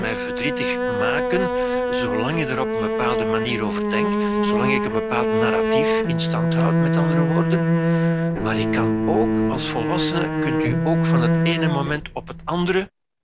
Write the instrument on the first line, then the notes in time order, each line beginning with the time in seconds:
cello
0.00 B3
2.32 A3
3.47 G#3
4.90 A3
6.04 E3
8.39 A2
9.53 D#3
10.70 E3